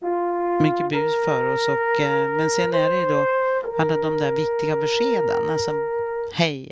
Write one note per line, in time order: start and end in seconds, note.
0.02 0.92 F4
0.92 2.72 A#4
2.72 3.63 C5
3.64 6.36 A#4